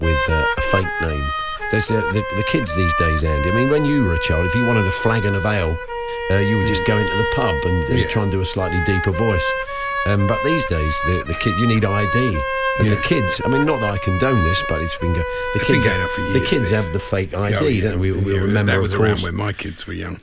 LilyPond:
\new Staff \with { instrumentName = "oboe" } { \time 4/4 \tempo 4 = 112 c''8 ais'8 c''8 gis'8 dis''4 gis'8 ais'8 | c''4 d''4 c''4 b'4~ | b'2. ais'4~ | ais'1 |
gis'4 c''4 cis''4 c''4 | cis''4 dis''4 cis''4 c''4 | cis''8 c''8 ais'8 c''8 cis''2 | b'1 | }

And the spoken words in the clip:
with uh, a fake name. There's uh, the the kids these days, Andy. I mean, when you were a child, if you wanted a flagon of ale, uh, you would just go into the pub and, and. Yeah. try and do a slightly deeper voice. Um, but these days, the the kid you need ID. And the kids, I mean, not that I condone this, but it's been go- the It's been going on for the kids this. have the fake ID, Oh, yeah, don't we? We yeah, remember, that was of around when my kids were young.